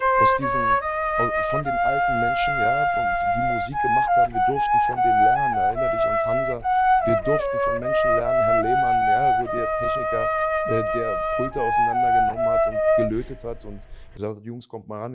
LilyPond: \new Staff \with { instrumentName = "flute" } { \time 4/4 \tempo 4 = 146 c''4 cis''4 dis''2 | f''1~ | f''4 gis''4 f''8 fis''8 gis''4 | fis''4 gis''8 fis''8 e''2 |
fis''4 e''8 dis''8 cis''4 dis''4 | e''4 fis''2 dis''4~ | dis''1 | gis''4 fis''4 e''4 dis''4 | }